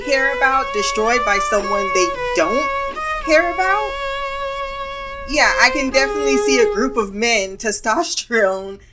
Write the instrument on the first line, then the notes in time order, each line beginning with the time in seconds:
viola
0.00 B4
0.52 C#5
1.05 D5
1.63 C#5
2.15 B4
2.38 C#5
2.95 D#5
3.22 C#5
5.36 C5
5.91 G#4